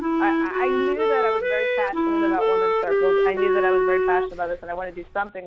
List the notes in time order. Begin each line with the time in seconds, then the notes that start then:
0.00 E4
0.50 F#4
0.95 A4
1.41 B4
1.93 E4
2.37 A4
2.87 G4
3.33 F#4